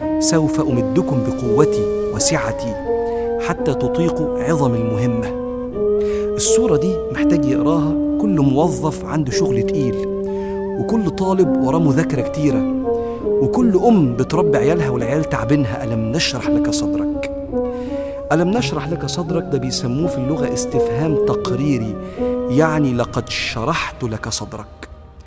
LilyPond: \new Staff \with { instrumentName = "tuba" } { \time 4/4 \tempo 4 = 84 dis'4 c'4 gis4 cis'4 | ais4 b2. | gis4 a4 d'2 | fis4 g2. |
c'4 cis'8 c'8 ais8 gis8 fis4 | gis4 cis'2 d'4 | cis'8 b8 cis'4 cis4 fis4 | cis'8 b8 ais8 gis8 fis4 b4 | }